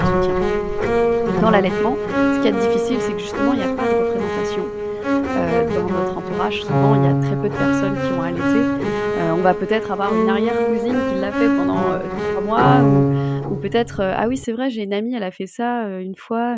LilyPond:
\new Staff \with { instrumentName = "double bass" } { \time 4/4 \tempo 4 = 143 fis4 gis4 ais4 fis16 f16 fis8 | gis4 cis'4 ais4 gis4 | cis'8 c'8 ais4 gis2 | cis'8 c'8 ais8 gis8 fis4 gis4 |
cis2 cis'4 c'4 | cis'4 gis2. | a4 ais4 c'4 cis'4 | fis4 gis4 cis2 | }